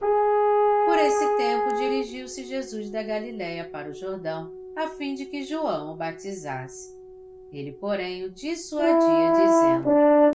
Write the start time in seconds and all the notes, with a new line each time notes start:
0.01 G#4
2.07 F#4
8.78 E4
9.85 D4